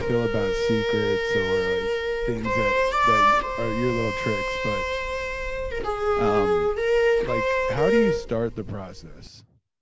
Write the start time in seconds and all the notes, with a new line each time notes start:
0.00 A#4
2.44 C5
2.92 D5
3.42 C5
5.71 A#4
5.84 G#4
6.77 A#4
7.28 C5
7.76 A#4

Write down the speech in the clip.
feel about secrets or like things that that are your little tricks, but um like how do you start the process?